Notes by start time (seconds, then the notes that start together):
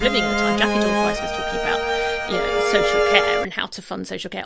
0.00 G#3 C5 D#5 F5
0.57 G#5
1.14 A#3 A#4 G5
2.29 G#4 D5 F5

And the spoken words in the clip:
living at the time. Jackie Doyle Price was talking about, you know, social care and how to fund social care.